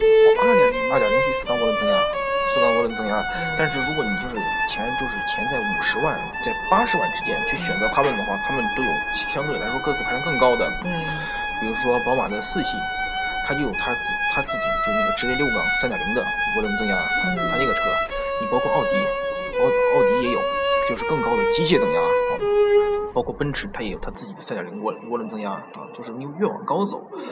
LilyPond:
\new Staff \with { instrumentName = "violin" } { \time 4/4 \tempo 4 = 83 a'8 b'8 c''4 d''4 cis''4 | fis''2 a''8 gis''4.~ | gis''8. a''4~ a''16 gis''8 fis''8 gis''4~ | gis''4 fis''2 gis''4~ |
gis''4 fis''2 gis''4 | e''4 fis''4 gis''4 fis''4 | e''4 cis''2 b'4 | cis''4 ais'4 b'4 gis'4 | }